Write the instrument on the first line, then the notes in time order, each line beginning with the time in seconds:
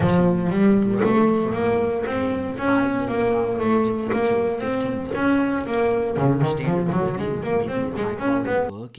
double bass
0.00 F3
0.50 G3
1.04 A3
1.53 A#3
2.05 C4
2.57 C#4
3.08 A#3
3.59 A3
4.12 A#3
4.59 C4
5.14 C#4
5.66 A#3
6.17 C#3
6.41 D#3
6.65 F3
6.92 F#3
7.17 G#3
7.43 A#3
7.67 C4
7.96 G#3
8.19 C#4
8.46 B3